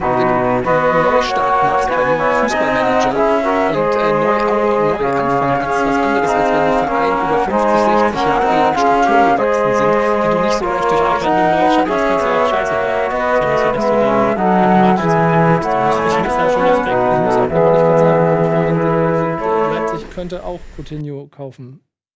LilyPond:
<<
  \new Staff \with { instrumentName = "flute" } { \time 4/4 \tempo 4 = 96 b'4 dis''4 fis''4 gis''4~ | gis''8 fis''8 e''4 dis''2 | f''2.~ f''8 fis''8 | gis''4 fis''4 f''4 dis''4~ |
dis''4 cis''4 fis''4 e''4~ | e''4 dis''4 e''4 fis''4 | gis''4 fis''8 gis''16 a''16 fis''2 | e''2 b'4 cis''4 | }
  \new Staff \with { instrumentName = "saxophone" } { \time 4/4 fis'4 b'4 cis''4 b'8 cis''8 | dis''4 gis'8 ais'8 c''2 | cis''4 gis'2 ais'4 | c''4 ais'4 gis'8 ais'8 c''4~ |
c''4 ais'4. b'8 cis''4~ | cis''4 b'2 a'4 | gis'4 cis''4 b'4. a'8 | gis'2. a'4 | }
  \new Staff \with { instrumentName = "trombone" } { \time 4/4 dis'4 fis'2~ fis'8 e'8 | dis'4 e'8 fis'8 gis'2~ | gis'4 cis'4 dis'4 cis'4 | dis'4 cis'8 dis'8 f'8 g'8 gis'4~ |
gis'4 f'4 dis'4 gis'4 | fis'2 b8 cis'8 dis'4 | e'2~ e'8 cis'8 dis'4 | b2 e'2 | }
  \new Staff \with { instrumentName = "cello" } { \time 4/4 b,4 b4 ais4 b4 | c'4 cis'4 gis2 | cis4 cis'4 c'4 ais4 | gis4 ais8 c'8 cis'4 gis4~ |
gis4 ais4 dis'4 cis'8 b8 | ais4 b8 a8 gis4 fis4 | e4 a4 b4 b,4 | e2. a4 | }
>>